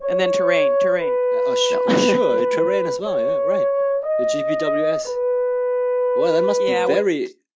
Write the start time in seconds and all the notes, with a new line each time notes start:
0.00 C#5
0.98 B4
3.03 C#5
4.03 D#5
5.05 B4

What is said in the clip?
And then terrain, terrain. Uh, Oh, sh- No. oh sure, terrain as well. Yeah, right. The GPWS. Well, that must Yeah, be very.